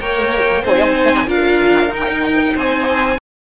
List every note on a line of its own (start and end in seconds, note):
0.00 0.64 A#3
0.00 0.65 A#4
0.00 0.62 C#5
0.00 0.64 G5
0.62 1.27 C4
0.62 1.27 D#4
0.62 1.26 C5
0.62 1.28 G#5
1.26 1.90 D4
1.26 1.88 F4
1.26 2.53 A#4
1.26 1.92 F5
1.88 3.16 D#4
1.88 2.53 D#4
1.95 2.57 G5
2.54 3.18 C4
2.54 3.18 C5
2.54 3.18 G#5